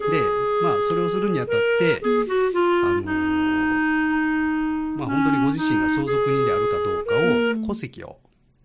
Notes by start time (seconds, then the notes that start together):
0.00 G#4
1.47 A#4
2.01 G#4
2.27 F#4
2.52 F4
3.03 D#4
5.04 C#4
5.55 D#4
6.04 G#4
7.05 A#4